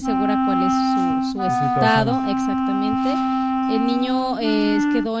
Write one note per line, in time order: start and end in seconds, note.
0.00 1.34 C4
1.34 2.02 B3
2.04 4.40 C4
4.40 5.06 D4